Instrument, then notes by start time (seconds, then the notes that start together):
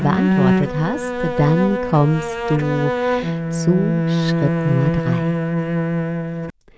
cello
0.00 F#3
0.64 B3
1.94 A#3
2.60 B3
3.22 E3